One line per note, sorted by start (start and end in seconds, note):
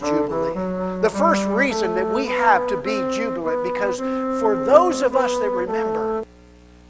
0.00 0.28 D3
0.29 0.54 E3
0.54 1.10 F#3
1.12 1.68 G3
1.68 2.25 A3
2.25 2.81 B3
2.83 3.40 C4
3.43 3.97 B3
3.97 5.09 C4
5.09 5.66 B3
5.66 6.23 A3